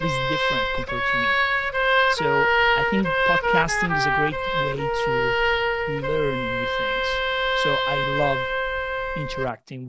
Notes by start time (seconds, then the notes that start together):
0.00 C5
0.87 C#5
1.72 C5
2.16 A#4
3.04 C5
3.42 A#4
3.67 G#4
3.88 G4
4.31 C5
4.78 A#4
6.02 C5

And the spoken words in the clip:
least different compared to me. So I think podcasting is a great way to learn new things. So I love interacting